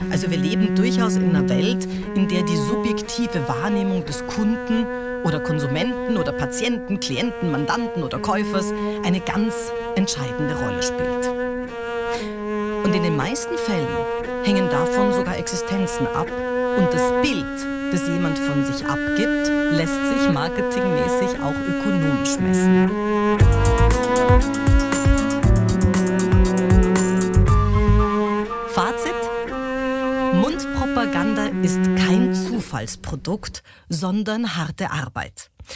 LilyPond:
\new Staff \with { instrumentName = "cello" } { \time 4/4 \tempo 4 = 59 fis2 gis4 ais4 | b2. ais4 | gis4 ais4 b4. ais8 | gis4 ais4 b4 ais4 |
b4 cis'4. d'4 cis'8 | b4 cis'4 fis8 gis8 ais8 b8 | cis'4 fis2 gis4 | ais4 c'4 cis'4 fis4 | }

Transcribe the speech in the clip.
Also wir leben durchaus in einer Welt, in der die subjektive Wahrnehmung des Kunden oder Konsumenten oder Patienten, Klienten, Mandanten oder Käufers eine ganz entscheidende Rolle spielt. Und in den meisten Fällen hängen davon sogar Existenzen ab und das Bild, das jemand von sich abgibt, lässt sich marketingmäßig auch ökonomisch messen. Fazit? Mundpropaganda ist kein Zufallsprodukt, sondern harte Arbeit.